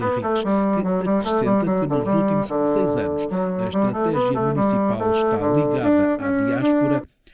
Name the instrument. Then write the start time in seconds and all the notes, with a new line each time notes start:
bassoon
0.00 B3
0.22 A3
0.44 G3
0.83 F#3
1.04 G3
1.24 A3
1.44 G3
1.65 F#3
1.89 D3
2.05 G3
2.48 D3
3.30 F#3
3.72 G3
3.92 A3
4.13 B3
4.34 A3
4.55 G3
4.98 A3
5.39 D3
5.81 D4
6.19 C#4
6.60 D4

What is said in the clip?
Henriques, que acrescenta que nos últimos seis anos a estratégia municipal está ligada à diáspora